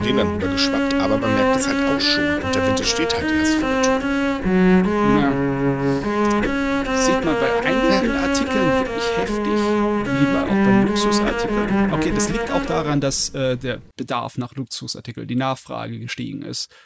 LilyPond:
\new Staff \with { instrumentName = "cello" } { \time 4/4 \tempo 4 = 149 gis4 cis'2 c'4 | cis'4 d'4 c'4 ais4 | dis'4 c'4 cis'4 fis4 | gis4 cis2 gis4 |
cis'4 c'4 ais4 c'4 | cis'4 c'4 ais4 gis4~ | gis4 cis'4 g4 gis4 | ais8 gis8 g8 dis8 gis8 ais8 cis'8 ais8 | }